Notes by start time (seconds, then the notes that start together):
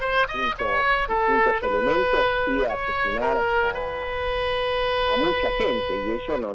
0.00 C5
0.28 D#5
0.58 C#5
1.08 A4
1.61 B4
2.68 C#5
3.20 A#4
3.73 B4